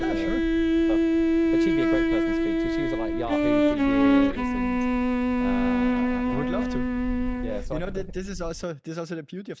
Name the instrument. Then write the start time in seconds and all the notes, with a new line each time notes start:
viola
0.00 E4
3.29 D4
3.76 C#4
4.35 B3